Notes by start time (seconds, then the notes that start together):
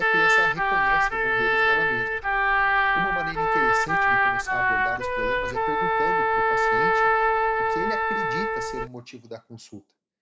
0.00 A4
0.56 G4
1.10 A4
2.22 G4
3.35 A4
3.87 G4
4.45 F#4
4.99 B4
5.54 A4